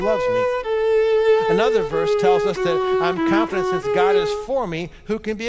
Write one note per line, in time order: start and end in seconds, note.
0.00 0.63 B4
0.63 1.90 A4
1.90 2.54 G#4
2.56 3.16 F#4
3.16 3.48 E4
3.51 3.82 F#4
3.82 4.46 G#4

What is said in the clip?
loves me. Another verse tells us that I'm confident since God is for me, who can be